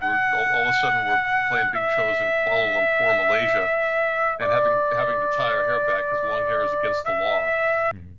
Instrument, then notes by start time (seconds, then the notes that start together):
trumpet
0.00 F#5
1.74 E5
4.40 D5
7.05 E5